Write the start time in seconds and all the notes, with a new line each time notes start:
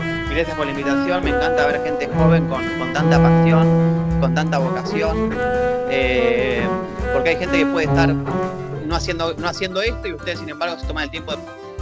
0.00 E4
0.43 D#4
0.81 C#4
1.27 B3
2.12 E3
2.54 E4
2.98 E3
4.65 F#3
4.91 G#3
5.11 A3
5.33 B3
6.15 A#3
6.37 G#3
6.60 F#3
7.01 B3
7.44 C#4
7.85 C#3
8.30 F#3